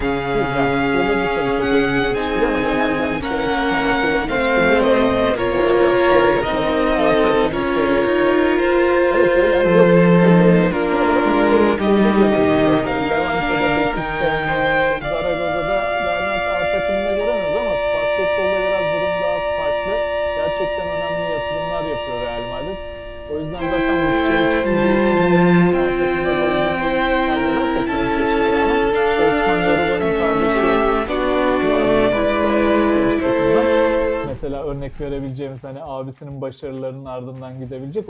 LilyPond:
<<
  \new Staff \with { instrumentName = "violin" } { \time 4/4 \tempo 4 = 56 f''4. fis''8 gis''4 fis''4 | f''8 dis''8 cis''4 dis''4 cis''4 | c''2 ais'4 dis''4 | f''4 g''4 f''2 |
ais''1~ | ais''2 g''4 a''4 | g''2 a''4 f''4 | e''4 d''2 c''4 | }
  \new Staff \with { instrumentName = "violin" } { \time 4/4 gis'2. ais'4 | c''4 ais'4. a'8 ais'4~ | ais'4 a'4 f'4 g'4 | ais'4. c''8 d''2~ |
d''1~ | d''2 c''2~ | c''8 d''8 c''8 ais'8 a'2~ | a'8 g'8 fis'4 b'4 a'4 | }
  \new Staff \with { instrumentName = "viola" } { \time 4/4 cis'2 dis'4 cis'4 | c'4 f'4 dis'4 f'4~ | f'4. dis'8 d'4 dis'4~ | dis'8 d'8 dis'4 f'2~ |
f'1~ | f'2 e'4 f'4~ | f'4 e'2 d'4 | cis'4 d'4 e'2 | }
  \new Staff \with { instrumentName = "cello" } { \time 4/4 cis4 cis'4 c'4 ais4 | a4 ais4 c'4 cis'8 dis'8 | f'4 f4 ais8 gis8 g8 dis8 | ais4 dis4 ais2~ |
ais1~ | ais2~ ais8 a8 g8 f8 | c'2 cis'4 d'4 | a4 b8 a8 gis4 a4 | }
>>